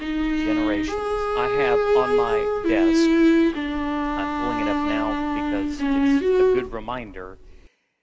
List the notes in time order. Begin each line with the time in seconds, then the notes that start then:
0.00 D#4
0.87 G#4
2.64 E4
3.54 D4
5.79 C#4
6.21 F#4